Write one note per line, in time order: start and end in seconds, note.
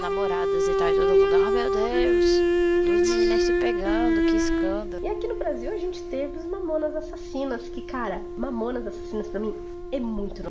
0.00 1.90 G4
1.91 3.82 F4
3.84 4.79 E4
4.79 10.48 F4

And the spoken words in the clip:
namoradas e tal, e todo mundo, ah meu Deus, duas meninas se pegando, que escândalo. E aqui no Brasil a gente teve os Mamonas Assassinas, que, cara, Mamonas Assassinas pra mim é muito no-